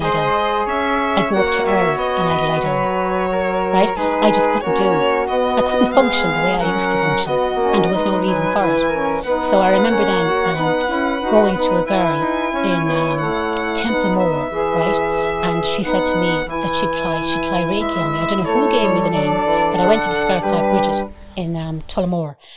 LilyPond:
<<
  \new Staff \with { instrumentName = "violin" } { \time 4/4 \tempo 4 = 91 dis''4 e''4 fis''8 e''8 dis''4 | cis''2 b'4 cis''4 | dis''4 f''4 fis''4 dis''4~ | dis''8 gis''4. fis''2~ |
fis''2 gis''2 | fis''4. e''2~ e''8 | fis''4 gis''2 e''4 | cis''4 d''4 fis''4 b'4 | }
  \new Staff \with { instrumentName = "flute" } { \time 4/4 c''4 cis''2~ cis''8 b'8~ | b'4 ais'4 gis'4 fis'4~ | fis'4 gis'4 ais'4 fis'4 | b'4. ais'8 b'4 cis''4 |
b'2. cis''4~ | cis''4 b'2.~ | b'1 | a'2. g'4 | }
  \new Staff \with { instrumentName = "saxophone" } { \time 4/4 gis'2 fis'2~ | fis'2 dis'4 cis'4 | b2 cis'4 b8 cis'8 | dis'4 e'8 cis'8 dis'4 cis'8 fis'8 |
dis'8 e'8 fis'8 dis'8 e'2~ | e'4 dis'4 gis'2 | dis'4 e'2.~ | e'4 d'2. | }
  \new Staff \with { instrumentName = "bassoon" } { \time 4/4 gis4 cis'4 ais4 b4 | fis2 gis4 ais4 | b4 gis4 fis4 b8 ais8 | gis8 fis8 e4 b4 ais4 |
b8 cis'8 dis'8 b8 e'8 dis'8 cis'8 b8 | a4 b4 e2 | b4 e2 gis4 | a8 g8 fis8 e8 d4 g4 | }
>>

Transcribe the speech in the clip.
lie down. I'd go up to Earl and I'd lie down. Right? I just couldn't do. I couldn't function the way I used to function. And there was no reason for it. So I remember then um, going to a girl in um, Templemore, right? And she said to me that she'd try she'd try Reiki on me. I don't know who gave me the name, but I went to this girl called Bridget in um, Tullamore,